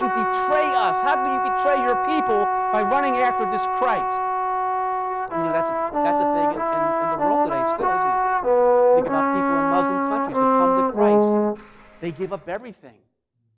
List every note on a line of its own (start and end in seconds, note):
0.00 5.30 F#4
5.30 5.92 E4
5.92 6.55 D4
6.56 7.18 E4
7.18 7.48 D4
7.48 7.79 E4
7.82 8.43 F#4
8.43 9.05 B3
9.06 10.31 C#4
10.31 10.93 C4
10.93 11.55 G#3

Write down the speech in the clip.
you betray us? How could you betray your people by running after this Christ? You know, that's a, that's a thing in, in, in the world today still, isn't it? Think about people in Muslim countries that come to Christ. They give up everything.